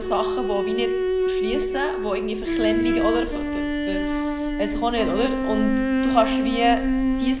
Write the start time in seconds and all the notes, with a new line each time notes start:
0.02 F#4
2.45 E4
3.30 D4
4.94 C4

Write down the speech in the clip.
Sachen, die wie nicht fließen, die irgendwie Verklemmungen mhm. oder für, für, für weiß ich auch nicht, oder? Und du kannst wie diese